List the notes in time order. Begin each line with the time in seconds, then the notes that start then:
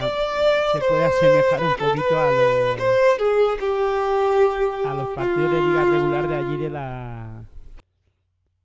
0.00 D5
0.80 C5
1.57 B4
1.79 A4
1.97 B4
2.79 C5
3.18 G#4
3.60 G4
5.17 F4